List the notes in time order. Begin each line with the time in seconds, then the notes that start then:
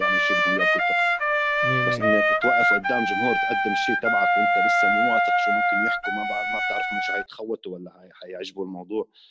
0.00 D5
0.58 D#5
0.78 F5
1.19 D5
2.00 D#5
2.41 F5
2.83 G5
4.03 F5
6.02 F#5